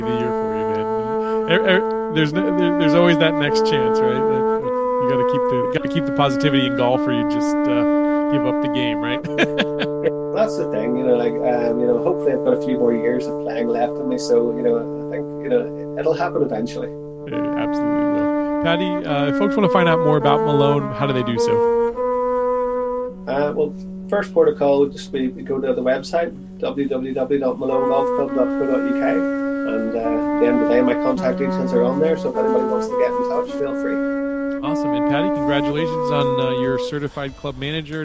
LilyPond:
\new Staff \with { instrumentName = "bassoon" } { \time 4/4 \tempo 4 = 52 a2 d'4 a4 | b4 cis'4 d'2 | d1~ | d2. d'4~ |
d'8 cis'8 b8 a8 gis8 ais8 b4 | fis1 | b8 cis'4. d'4 fis4 | a8 b8 cis'4 d'4 b4 | }